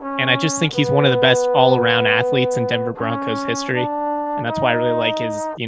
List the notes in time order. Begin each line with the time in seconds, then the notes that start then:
0.00 C#4
0.71 B3
2.99 C#4
3.73 D4
4.46 D#4